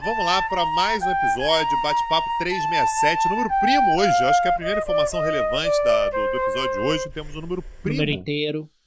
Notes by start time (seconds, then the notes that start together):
0.00 A5
0.48 A#5
1.00 G5
1.38 G#5
1.47 A#5
2.49 A5
3.49 G5
3.97 F5
4.60 D#5
4.86 D5
5.11 D#5
5.62 D5
6.12 C5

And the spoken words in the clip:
Vamos lá para mais um episódio, bate-papo 367, número primo hoje. Eu acho que é a primeira informação relevante da, do, do, episódio de hoje. Temos o um número primo. Número inteiro,